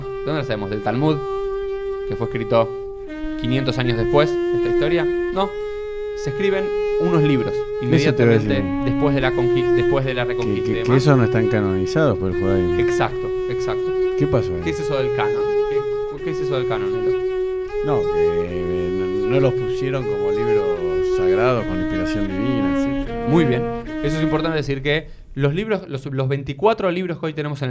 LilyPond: \new Staff \with { instrumentName = "viola" } { \time 4/4 \tempo 4 = 78 g'1 | dis'4 f'2 gis'4~ | gis'2. cis'4 | f'4 fis'2. |
f'4 fis'2 gis'4~ | gis'4 fis'2 gis'4 | fis'2 gis'4 fis'4 | dis'4 cis'4 ais4 dis'4 | }